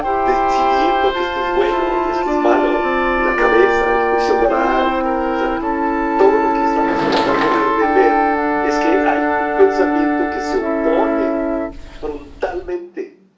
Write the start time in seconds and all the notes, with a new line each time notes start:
0.00 E4 G4 C5 G5
1.13 F4 A5
1.70 E4
2.25 D4 D5
2.82 C4
3.36 A#3 G5
4.48 C4 E4 C5
5.04 A#4
5.60 C#4 A4 A5
7.26 C6
7.80 D4 G5
8.35 D4 F#5
10.59 C#4 E4 E5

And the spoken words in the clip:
decidiendo que esto es bueno y esto es malo, y la cabeza, el juicio moral, o sea, todo lo que estamos tratando de, de ver es que hay un pensamiento que se opone frontalmente